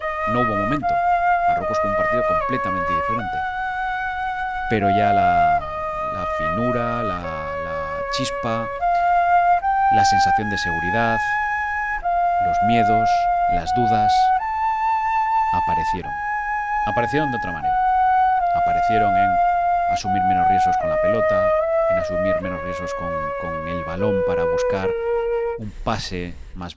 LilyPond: \new Staff \with { instrumentName = "flute" } { \time 4/4 \tempo 4 = 75 dis''4 f''4 dis''4 cis''4 | fis''2 f''4 dis''4~ | dis''4 cis''2 f''4 | g''4 gis''2 f''4~ |
f''4 fis''4 a''2 | gis''2 fis''4 f''4~ | f''4 fis''4 dis''4 e''8 dis''8 | cis''2 b'4 ais'4 | }